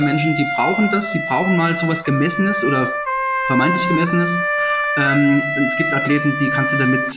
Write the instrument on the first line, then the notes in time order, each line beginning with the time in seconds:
trumpet
0.00 F5
1.02 E5
2.04 D5
3.05 C5
4.05 D5
5.07 E5
6.08 D5